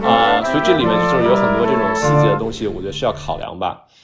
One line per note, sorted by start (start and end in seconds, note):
0.00 0.20 A3
0.00 0.23 C4
0.00 0.41 A4
0.00 0.40 F5
0.21 0.41 B3
0.21 0.41 D4
0.40 0.61 C4
0.40 0.79 E4
0.40 0.83 G4
0.40 0.81 E5
0.61 0.81 A#3
0.79 1.22 F3
0.79 1.19 F4
0.79 1.23 A4
0.79 1.62 D5
1.20 1.62 G3
1.20 2.00 E4
1.20 1.63 A#4
1.63 2.03 A3
1.63 2.43 A4
1.63 2.00 C#5
2.00 2.43 D3
2.00 2.42 F4
2.00 2.40 D5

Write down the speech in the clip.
啊、所以这里面就就是有很多这种细节的东西，我觉得需要考量吧。